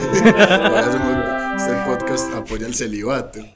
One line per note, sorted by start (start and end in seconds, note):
0.00 0.50 A3
0.00 0.27 E4
0.00 0.49 A4
0.00 0.49 C5
0.29 0.51 F4
0.49 0.97 B3
0.49 0.76 E4
0.49 2.49 G4
0.49 0.98 D5
0.76 1.24 D4
0.97 1.46 C4
0.97 1.48 E5
1.24 1.73 C4
1.49 1.99 G3
1.49 1.98 D5
1.76 1.96 B3
1.96 2.48 C3
1.96 2.45 E4
1.96 2.47 C5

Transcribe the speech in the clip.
Todavía hacemos. Este podcast apoya el celibato.